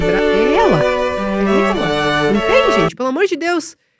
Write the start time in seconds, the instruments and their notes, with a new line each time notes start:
0.00 cello D4, viola F#4, violin A4 D5
0.57 cello B3, violin B4
1.16 cello G3, viola G4
1.45 violin C#5 E5
1.74 cello D3, viola A4, violin D5 F#5
2.34 cello A3, violin C#5 E5
2.63 viola G4